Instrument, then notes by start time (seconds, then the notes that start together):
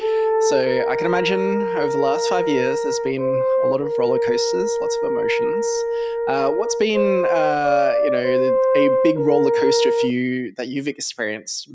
horn
0.00 A4
0.63 A#4
3.17 C5
3.80 A#4
6.93 C5
7.61 D5
8.23 C5
9.16 A#4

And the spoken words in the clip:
So, I can imagine over the last five years, there's been a lot of roller coasters, lots of emotions. Uh, what's been, uh, you know, a big roller coaster for you that you've experienced